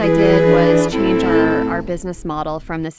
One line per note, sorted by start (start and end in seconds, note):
0.00 0.91 E3
0.00 0.45 E4
0.00 0.92 G#4
0.00 0.90 B4
0.45 0.90 D4
0.90 1.84 A2
0.90 1.81 C4
0.90 1.83 E4
0.90 1.81 A4